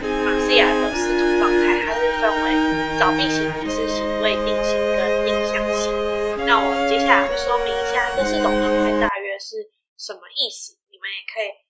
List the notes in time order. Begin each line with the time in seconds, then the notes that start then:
0.00 C4 D#4 G#4 G#5
0.90 D4 F4 A#4
1.82 D#4 G5
2.71 D#3
3.64 G#3 C5 D#5
4.55 G#4
6.36 C#4 C#5 F5
7.26 A#3 A#4 F#5
8.19 G#3 D#4 C5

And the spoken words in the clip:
马西亚的四种状态，它是分为早闭型、迷失型、未定型跟定向型。那我接下来会说明一下这四种状态大约是什么意思，你们也可以